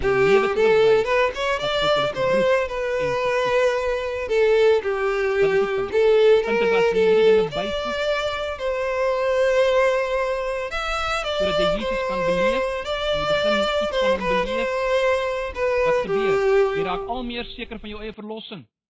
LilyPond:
\new Staff \with { instrumentName = "violin" } { \time 4/4 \tempo 4 = 112 g'4 a'4 b'8 cis''8 d''4 | c''4 b'2. | a'4 g'2 a'4 | ais'4 a'4 d''2 |
c''1 | e''4 d''4 c''2 | d''2 c''8 b'8 c''4~ | c''4 b'4 g'2 | }